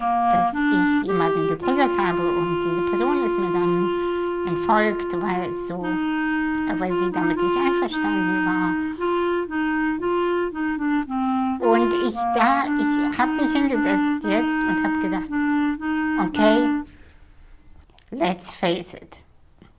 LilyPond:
\new Staff \with { instrumentName = "clarinet" } { \time 4/4 \tempo 4 = 114 ais4 d'4 g'4 f'4~ | f'1~ | f'2. dis'4~ | dis'4 f'8 dis'8 f'4 dis'4~ |
dis'4 f'4 dis'4 f'4 | dis'8 d'8 c'4 f'4 ais4 | d'4 dis'4 d'4 dis'4~ | dis'4 d'4 dis'4 d'4 | }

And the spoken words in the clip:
dass ich jemanden getriggert habe und diese Person ist mir dann entfolgt, weil es so, weil sie damit nicht einverstanden war. Und ich da, ich habe mich hingesetzt jetzt und habe gedacht, okay, let's face it.